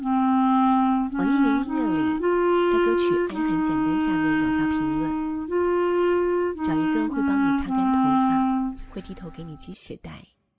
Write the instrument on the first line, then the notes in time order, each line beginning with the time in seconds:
clarinet
0.00 C4
1.10 C#4
1.65 D#4
2.20 F4
3.31 D#4
5.47 F4
6.55 D#4
7.09 C#4
7.65 C4